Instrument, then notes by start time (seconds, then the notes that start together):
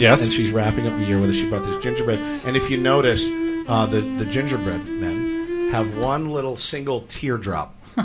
viola
0.00 E4
0.61 D4
1.22 E4
1.52 G4
1.82 A4
2.10 D4
2.43 G4
2.72 F4
3.04 E4
3.65 C4
4.23 D4
4.86 E4
5.47 F4
5.77 E4
5.94 D4